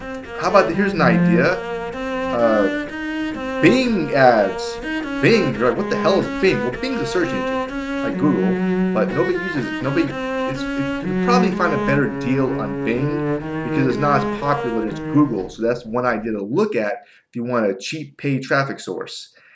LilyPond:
\new Staff \with { instrumentName = "cello" } { \time 4/4 \tempo 4 = 125 c'8 ais8 a8 g8 f4 ais4 | c'4 d'4 dis'4 c'4 | ais2 dis'8 cis'8 c'8 ais8 | gis4 cis'8 b8 ais4 c'4 |
cis'4 fis2 fis'8 f'8 | dis'8 cis'8 c'4 cis'4 fis4 | gis4 cis2 d4 | dis4 gis4 ais4 dis4 | }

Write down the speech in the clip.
how about the, here's an idea. Uh, Bing ads. Bing. You're like, what the hell is Bing? Well, Bing's a search engine like Google, but nobody uses nobody it's it, you could probably find a better deal on Bing because it's not as popular as Google. So that's one idea to look at if you want a cheap paid traffic source.